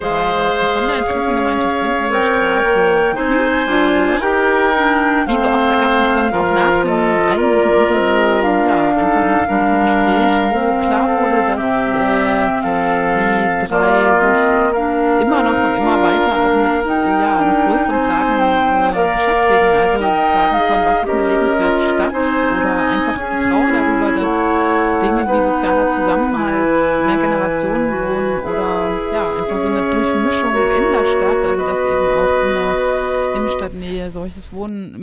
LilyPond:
<<
  \new Staff \with { instrumentName = "flute" } { \time 4/4 \tempo 4 = 57 f''2 g''4 gis''4 | g''4 f''4. dis''8 d''8 dis''8 | f''2. e''4 | f''4 d''8 dis''8 f''2 |
g''4 gis''8 g''8 f''4 g''8 f''8 | dis''4 gis''2 fis''4~ | fis''4 gis''2 e''4~ | e''2 dis''2 | }
  \new Staff \with { instrumentName = "oboe" } { \time 4/4 c''4 cis''2 c''4 | ais'4 c''4 ais'8 a'8 ais'4~ | ais'8 a'8 ais'4. a'8 g'4 | a'4 f'4 ais'2~ |
ais'4 c''4 d''4 dis''4 | ais'4 c''8 dis''8 gis'4 cis''4 | b'1 | cis''2 b'2 | }
  \new Staff \with { instrumentName = "clarinet" } { \time 4/4 gis'2 ais'4 dis'8 f'8 | g'8 d'8 c'4 f'2~ | f'8 dis'8 d'4 c'2~ | c'4 ais8 c'8 d'8 dis'8 f'8 d'8 |
dis'2 ais'4. gis'8 | g'8 f'8 dis'4 cis'8 e'4. | dis'4 e'4. fis'8 gis'4~ | gis'4 fis'2. | }
  \new Staff \with { instrumentName = "bassoon" } { \time 4/4 gis4 cis'4 c'8 ais8 c'8 d'8 | dis'4 a4 f4 ais8 c'8 | d'4 g4 c'4 c4 | f4 ais4. c'8 d'8 ais8 |
dis'8 d'8 c'4 ais4 dis'4 | cis'4 c'4 cis'4 a4 | b4 e2 e'4 | cis'4 ais4 b2 | }
>>